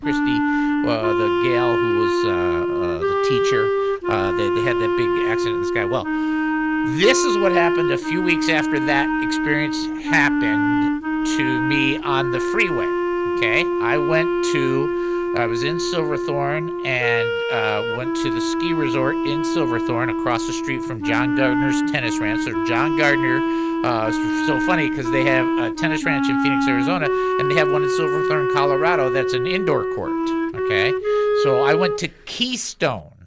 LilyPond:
\new Staff \with { instrumentName = "clarinet" } { \time 4/4 \tempo 4 = 60 d'4 f'2 g'4 | f'2 dis'4 f'4 | dis'2 d'4 dis'4 | f'1~ |
f'4 ais'4 e'2~ | e'4 d'4 dis'8 e'4. | dis'4 e'8. dis'16 cis'4 fis'4~ | fis'2 e'8 fis'8 gis'4 | }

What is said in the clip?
Christy, uh, the gal who was the teacher, they, they had that big accident in the sky. Well, this is what happened a few weeks after that experience happened to me on the freeway. Okay, I went to, I was in Silverthorne and uh, went to the ski resort in Silverthorne across the street from John Gardiner's tennis ranch. So John Gardiner, uh, so funny because they have a tennis ranch in Phoenix, Arizona, and they have one in Silverthorne, Colorado. That's an indoor court. Okay, so I went to Keystone.